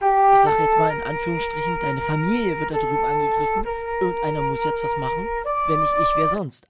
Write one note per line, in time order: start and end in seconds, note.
0.01 0.45 G4
0.45 0.88 A4
0.88 2.70 A#4
2.72 3.63 A4
3.64 5.45 A#4
5.45 6.36 D5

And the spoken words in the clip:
ich sage jetzt mal in Anführungsstrichen, deine Familie wird da drüben angegriffen. Irgendeiner muss jetzt was machen. Wenn nicht ich, wer sonst?